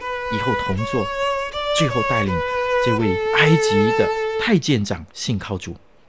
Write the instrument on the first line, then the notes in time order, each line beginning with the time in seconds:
violin
0.00 B4
0.77 C#5
1.52 D5
1.89 C#5
2.27 B4
2.99 A4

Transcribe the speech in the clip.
以后同坐，最后带领这位埃及的太监长信靠主。